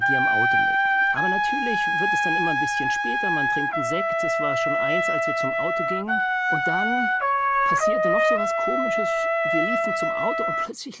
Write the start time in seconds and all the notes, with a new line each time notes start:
0.00 G5
1.15 G#5
3.72 E5
6.07 F#5
7.21 C#5
7.79 D#5
8.37 E5